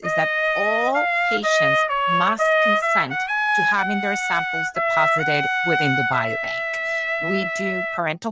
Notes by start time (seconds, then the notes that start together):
0.03 D#5
0.93 F5
1.42 D#5
1.89 C#5
2.38 D#5
2.81 E5
3.10 F#5
3.28 G#5
3.77 F#5
4.74 E5
5.19 F#5
6.13 E5